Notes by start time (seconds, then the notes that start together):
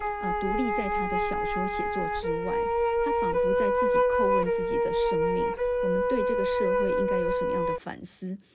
0.00 G#4
2.22 A#4
3.33 B4
4.44 A#4
5.57 B4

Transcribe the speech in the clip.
呃，独立在他的小说写作之外，他仿佛在自己叩问自己的生命，我们对这个社会应该有什么样的反思？